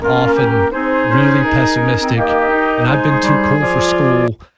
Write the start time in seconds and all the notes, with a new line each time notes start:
0.00 A#3 C#4 F4 A#4
0.35 G4
0.71 C4 D#4 G#4 C5
1.08 C#4
1.42 D#4 A#4
1.78 C#4
1.99 C4
2.15 D#3 A#3 G4 D#5
2.49 D#4
2.86 G#3 G#4 C5
3.21 G3
3.59 F3 F4 D5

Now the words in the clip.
often really pessimistic and I've been too cool for school